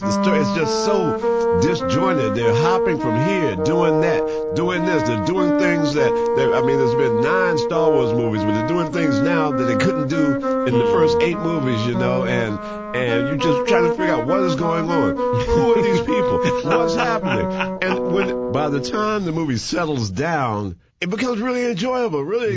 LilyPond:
\new Staff \with { instrumentName = "bassoon" } { \time 4/4 \tempo 4 = 101 g4 a4 ais4 c'4 | ais4 dis'4 dis2 | dis'4 d'4 ais2~ | ais4 dis4 dis'4 cis'4 |
c'4 cis'8 c'8 ais4 gis4 | fis4 gis4 cis'8 b8 ais8 dis'8 | c'8 gis8 cis'8 b8 ais4 b4 | e4 fis4 b,2 | }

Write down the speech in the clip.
The story is just so disjointed. They're hopping from here, doing that, doing this. They're doing things that that I mean, there's been nine Star Wars movies, but they're doing things now that they couldn't do in the first eight movies. You know, and and you're just trying to figure out what is going on. Who are these people? What's happening? And when by the time the movie settles down, it becomes really enjoyable, really mm-hmm.